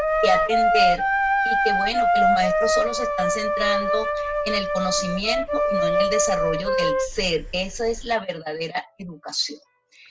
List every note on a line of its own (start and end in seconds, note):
0.00 0.47 D#5
0.49 0.96 F5
0.97 1.91 G5
1.92 2.39 F5
2.40 2.84 D#5
2.84 5.21 D5
5.23 5.46 E5
5.47 6.63 D5
6.63 7.11 C5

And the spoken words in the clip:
que atender y que bueno, que los maestros solo se están centrando en el conocimiento y no en el desarrollo del ser. Esa es la verdadera educación.